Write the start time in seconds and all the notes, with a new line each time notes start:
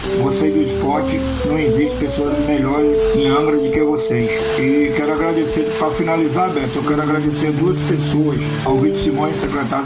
0.02 G3
0.93 C4
1.37 B3
1.59 A3
1.82 B3
2.03 C#4
2.28 D4
2.75 A3
6.80 D3
8.64 G3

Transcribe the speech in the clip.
vocês do esporte, não existe pessoas melhores em Angra do que vocês. E quero agradecer, para finalizar, Beto, eu quero agradecer duas pessoas, ao Vitor Simões, secretário